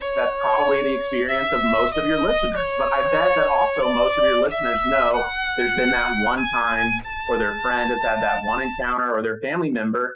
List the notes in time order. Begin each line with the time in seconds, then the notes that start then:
0.00 C#5
1.28 E5
1.91 D#5
2.55 C#5
3.82 D5
4.50 E5
5.13 F#5
6.36 G#5
7.04 A5